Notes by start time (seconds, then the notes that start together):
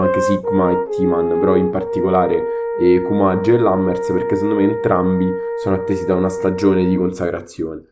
0.00 C5
0.43 A#4
0.86 G#4
1.77 A#4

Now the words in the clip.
anche Sigma e Timan, però in particolare eh, Kumage e Lammers, perché secondo me entrambi sono attesi da una stagione di consacrazione.